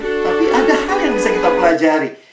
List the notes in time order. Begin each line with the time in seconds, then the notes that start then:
0.00 D4 F#4 A4
0.46 C#4
0.86 B3 G#4 B4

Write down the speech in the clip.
Tapi ada hal yang bisa kita pelajari.